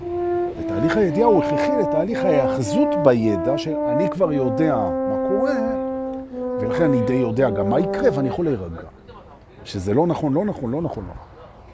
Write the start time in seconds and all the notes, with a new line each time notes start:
0.00 F4
0.55 E4
1.03 D4
2.08 C4
2.60 D4
3.14 E4
3.65 D4
4.22 C4
6.30 B3
7.35 G3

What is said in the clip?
ותהליך הידיעה הוא הכרחי לתהליך ההאחזות בידע של אני כבר יודע מה קורה, ולכן אני די יודע גם מה יקרה ואני יכול להירגע. שזה לא נכון, לא נכון, לא נכון, לא נכון.